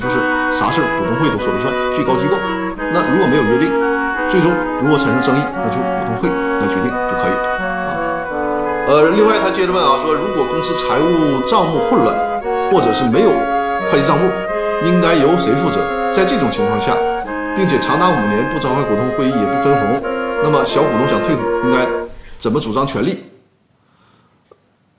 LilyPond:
<<
  \new Staff \with { instrumentName = "flute" } { \time 4/4 \tempo 4 = 87 b'4. cis''8 dis''4 cis''4 | b'4 ais'4 gis'2 | fis'4 cis''4 dis''4 cis''4 | b'4 cis''4 dis''2~ |
dis''4 f''4 fis''4 f''4 | dis''2 f''2 | fis''4 gis''2 dis''4 | f''4 cis''4 dis''4 cis''4 | }
  \new Staff \with { instrumentName = "oboe" } { \time 4/4 fis'4 gis'8 ais'8 b'4 ais'4 | gis'4. fis'4 f'16 dis'16 f'4 | cis'4 fis'2.~ | fis'8 gis'8 ais'4 b'2~ |
b'2 cis''8 dis''8 cis''4~ | cis''4 c''4 cis''2~ | cis''4 c''2. | cis''4 f'4 c''4 ais'4 | }
  \new Staff \with { instrumentName = "clarinet" } { \time 4/4 dis'4 e'4 fis'4. e'8 | dis'4 cis'4 dis'4 cis'8 b8 | ais4 cis'4 b4 ais4 | b4 e'4 fis'2~ |
fis'4 gis'4 fis'8 dis'8 f'8 gis'8 | ais'4 gis'2. | ais'4 dis'2 gis'4~ | gis'4 ais'4 f'2 | }
  \new Staff \with { instrumentName = "bassoon" } { \time 4/4 b4 e4 b,4 fis4 | gis4 ais4 b4 cis'4 | fis4 ais4 b4 fis8 e8 | d4 cis4 b,4 b4~ |
b4 ais8 gis8 ais8 c'8 cis'4 | fis4 gis4 cis'4 c'4 | ais4 gis2. | cis'4 c'8 ais8 a4 ais4 | }
>>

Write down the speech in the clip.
就是啥事儿股东会都说了算，最高机构。那如果没有约定，最终如果产生争议，那就是股东会来决定就可以了。呃，另外他接着问啊，说如果公司财务账目混乱，或者是没有会计账目，应该由谁负责？在这种情况下，并且长达五年不召开股东会议也不分红，那么小股东想退股，应该怎么主张权利？